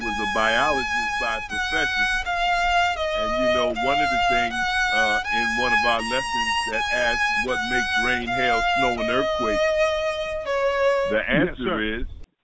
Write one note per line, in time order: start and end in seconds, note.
0.00 1.49 G#5
1.49 2.24 F#5
2.25 2.96 F5
2.96 3.71 D#5
3.75 4.50 F5
4.50 5.24 F#5
5.24 5.98 G#5
5.98 6.72 A#5
6.72 7.47 G#5
7.47 8.22 F#5
8.26 8.97 F5
8.97 10.45 D#5
10.45 11.20 C#5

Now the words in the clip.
was a biologist by profession. And, you know, one of the things uh, in one of our lessons that asks what makes rain, hail, snow, and earthquakes, the answer sir. is